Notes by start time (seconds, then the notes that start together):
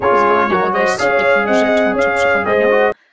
0.00 C#4 F4 G#4 C#5
0.49 F#3 F#4 A#4
0.73 C5 D#5
0.98 C#4 G#4 C#5 F5
1.45 C4 D#5 F#5
1.93 C#4 C#5 F5
2.45 G#3 C5 D#5
2.69 F#4